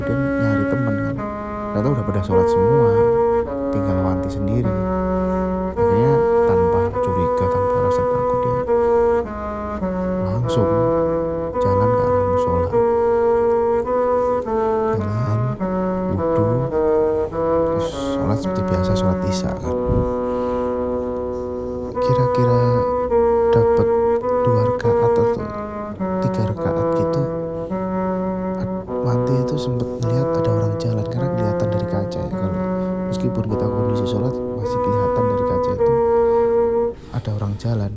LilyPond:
\new Staff \with { instrumentName = "bassoon" } { \time 4/4 \tempo 4 = 52 cis'4 gis4 ais4 cis4 | fis4 ais4 b4. ais8 | gis8 fis8 e4 b4 ais4 | b8 a8 gis8 fis8 e8 dis8 e8 cis8 |
fis4 b,2 b4 | ais4 b8 ais8 gis8 fis8 e4 | fis4 b,4 e4 f4 | fis4 b,4 b4 ais4 | }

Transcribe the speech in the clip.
dia nyari temen kan ternyata udah pada sholat semua tinggal Wanti sendiri. Akhirnya tanpa curiga tanpa rasa takut dia langsung jalan ke arah musola. Jalan wudhu terus sholat seperti biasa sholat isya kan. Kira-kira dapat dua rakaat atau tiga rakaat gitu Wanti itu sempat ngelihat ada orang jalan karena kelihatan dari kaca ya. Kalau meskipun kita kondisi sholat masih kelihatan dari kaca itu ada orang jalan.